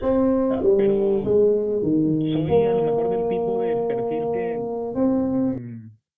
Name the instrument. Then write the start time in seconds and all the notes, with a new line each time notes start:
tuba
0.01 C4
0.62 G3
1.24 G#3
1.82 D#3
2.48 A#3
4.94 C4